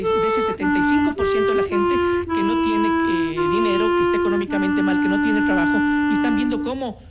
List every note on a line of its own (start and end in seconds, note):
0.00 0.56 A4
0.59 1.14 D4
1.15 1.68 G4
1.68 2.24 F4
2.26 3.33 E4
3.33 4.44 F4
4.47 6.69 D4